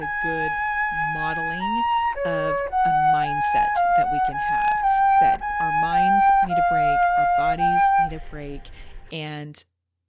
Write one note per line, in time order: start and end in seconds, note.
0.00 1.59 G#5
1.59 2.14 A#5
2.14 2.68 C#5
2.69 3.23 F#5
3.23 3.76 G#5
3.76 4.03 F5
4.03 4.30 F#5
4.31 4.82 G#5
4.82 5.36 G5
5.40 5.92 G#5
5.92 6.46 G5
6.48 7.57 F5
7.57 8.11 G5